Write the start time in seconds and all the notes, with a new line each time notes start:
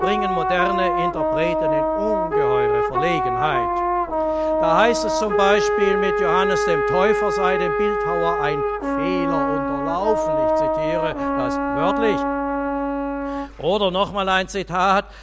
0.00 F#4
0.57 F4
1.14 D#4
2.30 G#4
2.94 F#4
3.51 F4
4.09 D#4
5.29 G#4
8.81 C#4
9.99 D#4
11.14 C#4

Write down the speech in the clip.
bringen moderne Interpreten in ungeheure Verlegenheit. Da heißt es zum Beispiel, mit Johannes dem Täufer sei dem Bildhauer ein Fehler unterlaufen. Ich zitiere das wörtlich. Oder nochmal ein Zitat,